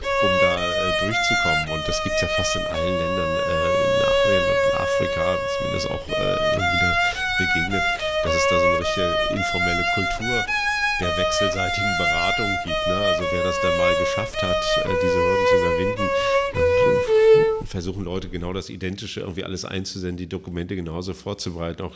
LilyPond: \new Staff \with { instrumentName = "violin" } { \time 4/4 \tempo 4 = 109 cis''4 dis''4 f''4 dis''4~ | dis''4 cis''2.~ | cis''2. dis''4 | f''4 fis''4 f''8 dis''8 cis''4 |
dis''4 f''4. fis''8 gis''4 | dis''4 f''2 dis''4 | cis''2 dis''4 b'4~ | b'4 cis''4 b'4 a'4 | }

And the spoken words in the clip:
um da äh, durchzukommen. Und das gibt es ja fast in allen Ländern, äh, in Asien und in Afrika, ist mir das auch äh, immer wieder begegnet, dass es da so eine richtige informelle Kultur gibt der wechselseitigen Beratung gibt. Ne? Also wer das dann mal geschafft hat, äh, diese Hürden zu überwinden, dann äh, versuchen Leute genau das Identische irgendwie alles einzusenden, die Dokumente genauso vorzubereiten, auch